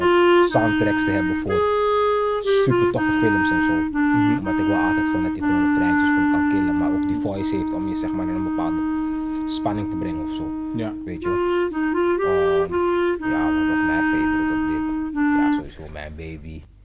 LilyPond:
\new Staff \with { instrumentName = "clarinet" } { \time 4/4 \tempo 4 = 123 f'4 dis'2 gis'4~ | gis'4 g'8 f'8 dis'2 | d'4 dis'2 d'4~ | d'2. dis'4~ |
dis'1~ | dis'2. f'4 | dis'8 f'8 g'4 f'4 dis'4~ | dis'2. d'4 | }